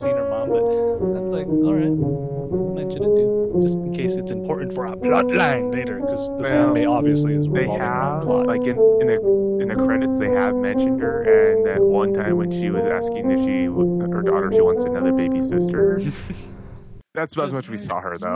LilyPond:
\new Staff \with { instrumentName = "tuba" } { \time 4/4 \tempo 4 = 120 cis'4 ais4 fis4 dis4 | cis4 fis4 gis4 f4 | fis2 b2 | cis'4 d'4 d4 fis4~ |
fis8 b4 a4 g4 c'8~ | c'8 b4 c'8 ais8 a4 g8~ | g8 f4 ais4 c'4 f8~ | f8 g8 a8 b8 c'4 f8 g8 | }